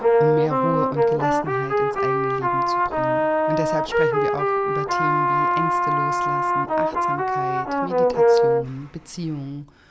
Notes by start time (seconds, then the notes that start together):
0.00 A#3
0.48 C4
0.95 A#3
1.20 D4
1.45 G4
1.69 G#4
1.95 G4
2.42 F4
2.91 D#4
3.91 A#4
4.12 G#4
4.37 G4
4.88 F4
6.68 D#4
6.94 F4
7.18 F#4
7.66 C#4
7.89 B3
8.16 A#3